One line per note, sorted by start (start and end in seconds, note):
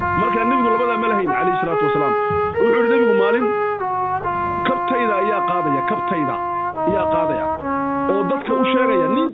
0.00 1.24 F4
1.26 1.69 F#4
1.69 2.54 G#4
2.54 3.38 A#4
3.40 3.79 G#4
3.79 4.21 F#4
4.23 6.74 F4
6.74 7.59 D#4
7.59 8.44 C#4
8.47 9.29 C4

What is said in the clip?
marka nabigu labadaa ma lahayn calayhi salaatu wasalaam wuxuu yidhi nabigu maalin kabtayda ayaa qaadaya kabtayda ayaa qaadaya. Oo dadka u sheegaya nin